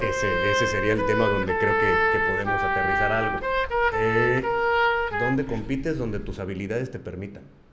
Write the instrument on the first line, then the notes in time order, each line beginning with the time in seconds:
oboe
0.00 C5
0.97 B4
1.47 A4
2.45 G4
3.41 C5
3.70 A#4
3.92 A4
4.42 A#4
5.11 G#4